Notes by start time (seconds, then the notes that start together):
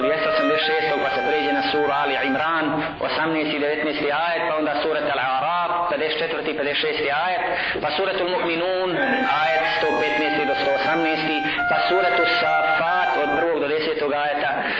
0.00 D#5
0.61 G5
2.54 F5
8.99 G5
9.62 G#5
10.24 G5
11.56 F5
12.85 G5